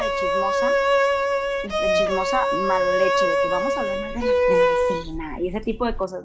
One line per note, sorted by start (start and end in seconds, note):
0.00 1.67 C#5
1.70 2.08 D#5
2.08 4.17 C#5
4.20 5.04 B4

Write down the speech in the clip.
de chismosa, de chismosa mal leche, de que vamos a hablar mal de la, de la, vecina y ese tipo de cosas.